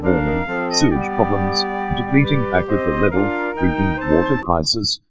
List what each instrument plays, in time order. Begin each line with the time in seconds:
0.00 bassoon D3, clarinet D4, flute A#4, trumpet F5
0.24 bassoon D#3
0.45 bassoon F3, clarinet C4, flute A4
0.70 trumpet D#5
0.90 bassoon G3, clarinet B3, flute G4, trumpet D5
2.21 clarinet G4, flute B4
2.67 bassoon C4, flute C5, trumpet D#5
3.09 bassoon D4, clarinet F4, flute A#4, trumpet F5
3.54 bassoon D#4, clarinet D#4, trumpet G5
3.96 bassoon C4, flute C5, trumpet A5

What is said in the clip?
warming, sewage problems, depleting aquifer level, drinking water crisis,